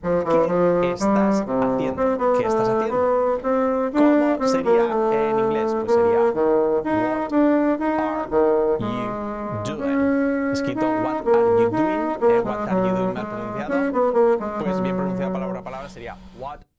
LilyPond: \new Staff \with { instrumentName = "bassoon" } { \time 4/4 \tempo 4 = 123 f8 e8 f4 g4 c4 | c'8 b8 a4 b4 c'4 | d'4 c'8 ais8 a2 | ais4 dis4 dis'4 d'4 |
dis'4 dis4 gis2 | cis'2 dis'4 ais4 | dis'4 ais8 gis8 fis4 gis4 | cis'8 b8 ais8 gis8 fis2 | }